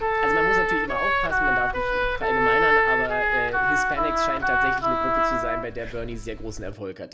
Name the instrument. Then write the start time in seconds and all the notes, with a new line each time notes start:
oboe
0.00 A4
0.88 C#5
1.29 F#4
1.73 B4
2.21 A4
3.09 G#4
3.52 F#4
3.95 E4
4.41 F#4
4.80 E4